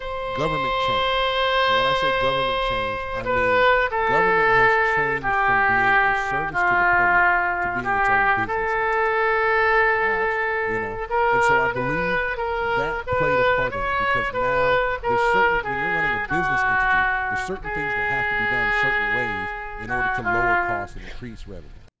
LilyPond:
\new Staff \with { instrumentName = "oboe" } { \time 4/4 \tempo 4 = 92 c''1~ | c''4 b'4 a'2 | g'2 f'2 | g'4 a'2.~ |
a'4 ais'4 b'4 ais'4 | b'4 cis''4 b'4 ais'4 | gis'4 fis'2 gis'4~ | gis'2~ gis'8 fis'8 f'4 | }